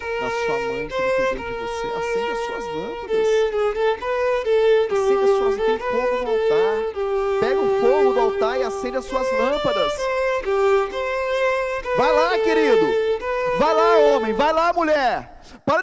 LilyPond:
\new Staff \with { instrumentName = "violin" } { \time 4/4 \tempo 4 = 132 ais'2 c''4 ais'4~ | ais'2~ ais'8. a'4 gis'16~ | gis'16 a'8 b'4 a'4 g'4~ g'16~ | g'16 a'8 b'4 a'4. g'8.~ |
g'1 | c''4 d''4 c''4 g'4 | c''2 b'4 a'4~ | a'4 b'4 a'2 | }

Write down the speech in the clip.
na sua mãe que não cuidou de você, acende as suas lâmpadas. Acende as suas, tem fogo no altar. Pega o fogo do altar e acende as suas lâmpadas. Vai lá, querido. Vai lá, homem, vai lá, mulher. Para